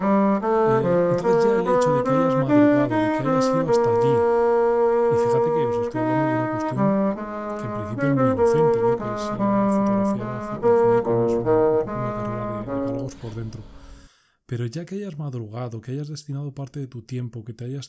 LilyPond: \new Staff \with { instrumentName = "bassoon" } { \time 4/4 \tempo 4 = 147 g4 a4 f4 ais4 | b4 c'4 d'4 dis'4 | c'4 ais2.~ | ais2~ ais8 dis'4.~ |
dis'8 g4 gis2 cis'8 | c'8 ais4. gis4 g4~ | g4 gis4 ais4 ais,4 | dis4 gis2 cis4 | }